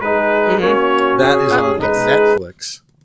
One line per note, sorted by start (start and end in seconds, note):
0.00 0.60 G#3
0.00 0.62 D#4
0.00 0.60 G#4
0.00 0.59 B4
0.60 1.19 A#3
0.60 1.78 C#4
0.60 1.48 F#4
0.60 1.19 C#5
1.21 1.81 C#4
1.21 1.80 G#4
1.48 1.62 F4
1.63 1.78 G4
1.78 2.38 G#3
1.78 2.37 D#4
1.78 2.38 G#4
1.78 2.38 B4